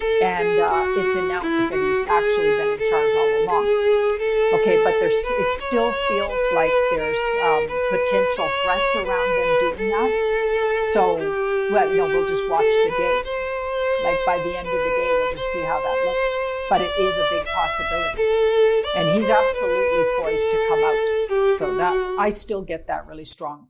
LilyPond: \new Staff \with { instrumentName = "violin" } { \time 4/4 \tempo 4 = 86 a'8 gis'8 fis'4 e'8 fis'8 gis'4 | a'4 gis'4 a'4. b'8 | cis''4 b'4 ais'4 b'4 | cis''4 b'4 a'2 |
g'2 a'8 b'8 c''4~ | c''4 b'4 c''2 | d''4 e''4 a'4 d''8 c''8 | b'4 a'4. g'8 fis'4 | }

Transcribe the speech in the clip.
and uh, it's announced that he's actually been in charge all along. Okay, but there's it still feels like there's um, potential threats around them doing that. So, well, you know, we'll just watch the day. Like by the end of the day, we'll just see how that looks. But it is a big possibility. And he's absolutely poised to come out. So that I still get that really strong.